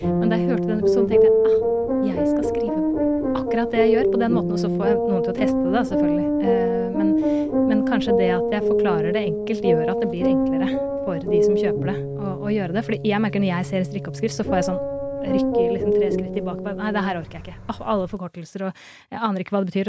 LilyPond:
\new Staff \with { instrumentName = "tuba" } { \time 4/4 \tempo 4 = 112 f4. g8 a4 ais8 c'8 | d'8 ais8 dis'8 d'8 c'8 ais8 a8 g8 | f4 ais4 c'4 d'4 | ais4 dis'8 d'8 c'4 ais4 |
gis2 ais4 c'4 | cis'4 gis4 cis2~ | cis2. cis'4~ | cis'8 c'8 ais8 gis8 fis2 | }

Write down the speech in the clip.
Men da jeg hørte denne episoden, tenkte jeg ah, jeg skal skrive akkurat det jeg gjør, på den måten, og så får jeg noen til å teste det, selvfølgelig. Eh, Men, men kanskje det at jeg forklarer det enkelt, gjør at det blir enklere for de som kjøper det, å, gjøre det. Fordi jeg merker når jeg ser en strikkeoppskrift, så får jeg sånn rykker liksom tre skritt tilbake. på. Nei, det her orker jeg ikke. Alle forkortelser, og jeg aner ikke hva det betyr.